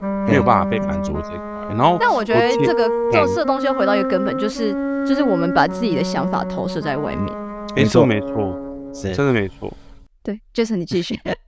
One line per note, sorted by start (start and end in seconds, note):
0.00 1.12 G3
1.12 2.25 G#3
2.27 3.40 A#3
3.40 4.53 C4
4.53 5.66 C#4
5.66 6.79 F#3
6.79 7.92 G#3
7.93 9.07 C#3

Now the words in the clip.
没有办法被满足这一块。然后，但我觉得这个做这东西要回到一个根本，就是就是我们把自己的想法投射在外面。没错，没错，真的没错。对，，Jason，你继续。